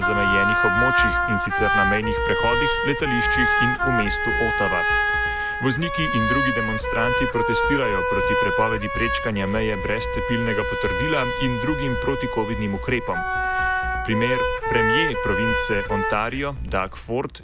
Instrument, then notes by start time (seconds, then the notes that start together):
oboe
0.00 F4
1.49 G4
2.02 A#4
3.03 G#4
3.78 F4
4.03 G#4
5.81 C#5
6.83 B4
7.34 A#4
7.80 B4
8.80 C#5
9.34 B4
13.11 F#4
14.10 B4
14.61 A4
15.13 B4
15.89 A4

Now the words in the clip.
zamejenih območjih in sicer na mejnih prehodih, letališčih in v mestu Otava. Vozniki in drugi demonstranti protestirajo proti prepovedi prečkanja meje brez cepilnega potrdila in drugim protikovidnim ukrepom. Primer premijer province Ontario, Doug Ford,